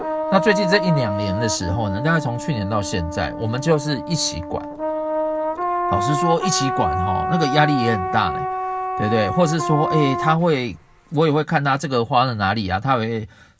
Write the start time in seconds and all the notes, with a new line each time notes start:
0.00 D#4
1.59 D4
4.77 D#4
5.57 F4
6.41 F#4
9.57 F4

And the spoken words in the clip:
那最近这一两年的时候呢，大概从去年到现在，我们就是一起管。老实说，一起管哈，那个压力也很大嘞，对不对？或是说，诶，他会，我也会看他这个花在哪里啊，他会，